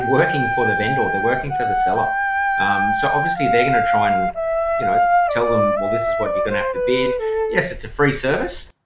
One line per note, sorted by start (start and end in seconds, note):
0.00 1.44 G5
1.48 1.94 F#5
1.94 3.35 G5
3.35 4.31 F5
4.34 4.80 E5
4.80 5.28 F5
5.28 5.76 D5
5.76 6.24 E5
6.24 6.48 D5
6.49 6.73 C5
6.73 7.18 B4
7.18 7.66 A4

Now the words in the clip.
working for the vendor, they're working for the seller. Um, so obviously they're going to try and you know tell them, well, this is what you're going to have to bid. Yes, it's a free service,